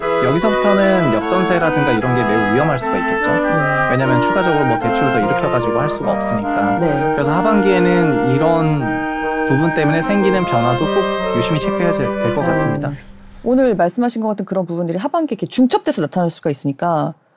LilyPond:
<<
  \new Staff \with { instrumentName = "flute" } { \time 4/4 \tempo 4 = 150 e''4 dis''4 e''4 fis''4~ | fis''4 e''2. | d''4 dis''4 ais''4 g''4 | f''4. dis''8 d''4 dis''4 |
f''4 g''4 f''2~ | f''2 g''2~ | g''2 f''4 dis''4~ | dis''4 d''2 c''4 | }
  \new Staff \with { instrumentName = "oboe" } { \time 4/4 b'2. cis''4 | b'4 gis'2 a'4~ | a'8 g'4. ais'2 | c''4 ais'8 a'8 ais'2~ |
ais'1~ | ais'1~ | ais'4 c''2.~ | c''2 b'4 g'4 | }
  \new Staff \with { instrumentName = "clarinet" } { \time 4/4 gis'4 fis'4 e'2 | dis'4 b2 c'4 | d'4 c'4 f'4 dis'4 | c'4 f'2 ais4 |
d'4 dis'4 d'2~ | d'2 dis'2~ | dis'2 f'4 g'4 | a'4 g'4. f'8 e'4 | }
  \new Staff \with { instrumentName = "bassoon" } { \time 4/4 e4 b4 gis4 a4 | b4 e2 a4 | b4 c'4 d'4 dis'4 | a4 f4 ais8 gis8 g4 |
gis8 g8 f8 dis8 ais2~ | ais2 dis'4 dis4 | dis'8 d'8 c'8 ais8 gis4 g4 | fis4 g2 c4 | }
>>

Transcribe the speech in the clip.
여기서부터는 역전세라든가 이런 게 매우 위험할 수가 있겠죠. 네. 왜냐하면 추가적으로 뭐 대출을 더 일으켜가지고 할 수가 없으니까. 네. 그래서 하반기에는 이런 부분 때문에 생기는 변화도 꼭 유심히 체크해야 될 것 같습니다. 네. 오늘 말씀하신 것 같은 그런 부분들이 하반기에 이렇게 중첩돼서 나타날 수가 있으니까